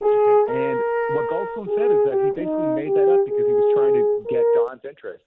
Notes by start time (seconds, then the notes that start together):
0.01 G#4
0.47 A#4
1.66 G#4
2.11 G4
2.37 D#4
2.84 G4
3.26 G#4
4.24 A#4